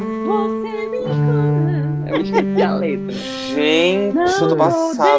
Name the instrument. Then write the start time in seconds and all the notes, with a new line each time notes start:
double bass
0.00 A3
1.06 D3
2.17 G3
3.18 C4